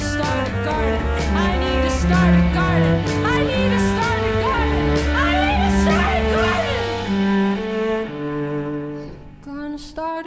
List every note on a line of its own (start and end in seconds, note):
0.00 0.24 D4
0.24 0.49 C4
0.50 0.74 A#3
0.74 1.00 A3
1.01 1.26 A#3
1.27 1.52 G3
1.52 2.00 C4
2.00 2.50 F3
2.52 3.02 E3
3.02 3.52 D3
3.54 4.01 G3
4.01 4.51 A3
4.57 5.04 D3
5.04 5.53 D4
5.53 6.04 G3
6.05 6.54 A3
6.54 7.05 A#3
7.07 7.56 G3
7.56 8.06 A3
8.07 9.08 D3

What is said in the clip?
start a garden. I need to start a garden. I need to start a garden. I need to start a garden. Gonna start